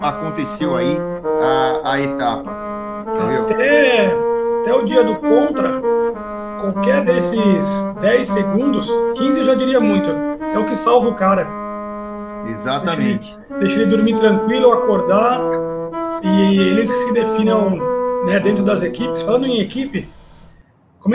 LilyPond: \new Staff \with { instrumentName = "bassoon" } { \time 4/4 \tempo 4 = 98 gis4 f4 dis4 cis4 | gis4 a4 ais2 | dis'8 d'8 c'8 ais8 gis4 g8 f8 | g4 gis8 g8 gis8 ais8 c'4 |
d'4 dis'4 gis2~ | gis2 cis'4 a4 | b4 e4 e'8 dis'8 cis'8 b8 | a8 fis8 b4 b,4 e4 | }